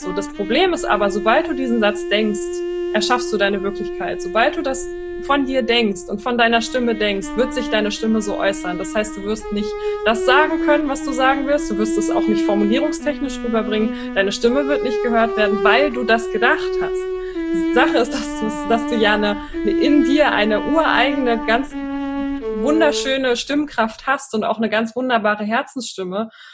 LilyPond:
\new Staff \with { instrumentName = "viola" } { \time 4/4 \tempo 4 = 83 d'8 dis'8 f'2.~ | f'1~ | f'4 dis'4 d'4 dis'4~ | dis'4 gis'4 fis'8 e'8 dis'4 |
e'2 b2 | gis'4 g'4 fis'2 | e'4 d'2 e'4 | d'2 cis'4 a4 | }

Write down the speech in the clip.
So, das Problem ist aber, sobald du diesen Satz denkst, erschaffst du deine Wirklichkeit. Sobald du das von dir denkst und von deiner Stimme denkst, wird sich deine Stimme so äußern. Das heißt, du wirst nicht das sagen können, was du sagen wirst. Du wirst es auch nicht formulierungstechnisch rüberbringen. Deine Stimme wird nicht gehört werden, weil du das gedacht hast. Die Sache ist, dass du, dass du ja eine, eine in dir eine ureigene, ganz wunderschöne Stimmkraft hast und auch eine ganz wunderbare Herzensstimme.